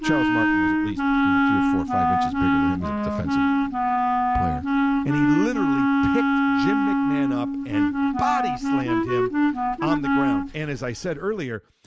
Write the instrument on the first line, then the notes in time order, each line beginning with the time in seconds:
clarinet
0.00 D#4
0.95 C#4
1.86 B3
2.30 C#4
2.79 G#3
3.24 C#4
3.70 B3
4.61 C#4
5.05 D4
5.50 C#4
7.69 D4
7.90 C#4
8.12 B3
8.60 C#4
8.84 E4
9.05 F#4
9.30 D4
9.52 B3
9.78 E4
9.86 D4
9.99 C#4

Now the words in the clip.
Charles Martin was at least, you know, three or four or five inches bigger than him. He's a defensive player. And he literally picked Jim McMahon up and body slammed him on the ground. And as I said earlier,